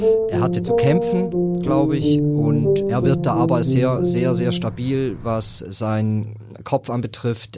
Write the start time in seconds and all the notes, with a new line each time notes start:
0.00 A3
0.32 F3
0.67 A#3
1.31 F3
1.65 D#3
2.01 D3
2.63 G3
3.01 F3
3.32 E3
3.64 C3
3.96 F3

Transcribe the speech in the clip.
Er hatte zu kämpfen, glaube ich. Und er wird da aber sehr, sehr, sehr stabil, was seinen Kopf anbetrifft.